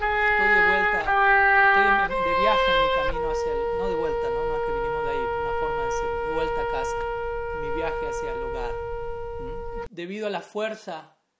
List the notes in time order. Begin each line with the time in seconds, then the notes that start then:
0.00 G#4
1.05 G4
2.09 C5
3.12 A#4